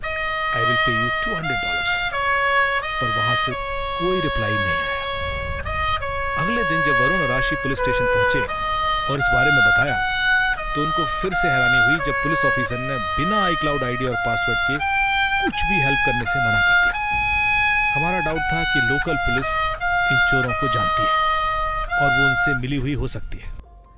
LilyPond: \new Staff \with { instrumentName = "oboe" } { \time 4/4 \tempo 4 = 85 dis''2 f''4 cis''4 | dis''4 cis''2. | dis''8 cis''2~ cis''8 b'4 | dis''4 f''4 fis''4 dis''4 |
f''4 cis''4 dis''2 | f''4 g''4 gis''4 f''4 | gis''2 fis''4 f''8 dis''8 | f''4 dis''2 f''4 | }